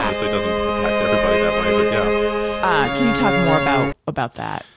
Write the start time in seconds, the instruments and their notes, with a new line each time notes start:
0.00 cello G#3, viola G#4, violin C5 D#5
2.82 cello C#3, violin C#5 F5